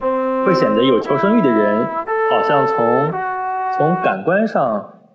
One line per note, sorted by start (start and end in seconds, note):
0.00 1.04 C4
1.04 2.06 E4
2.06 3.10 A4
3.12 4.13 F#4